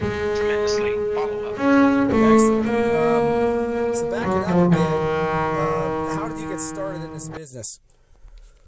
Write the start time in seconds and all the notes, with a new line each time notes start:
0.00 G#3
1.57 C#4
2.12 A3
2.64 A#3
4.23 F#3
4.49 F3
4.73 D#3